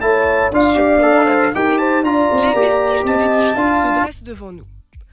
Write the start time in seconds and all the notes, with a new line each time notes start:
0.00 A3 E4 C#5 A5
0.51 D4 F4 D5 F5
0.75 G4
1.02 A4
1.25 C5
1.54 D#4 G4 A#4 G5
1.78 C5 A5
2.02 D4 F4 D5 A#5
2.31 C4
2.53 A#3 G4
3.03 C4 D#5 A5
3.54 D4 F4 F5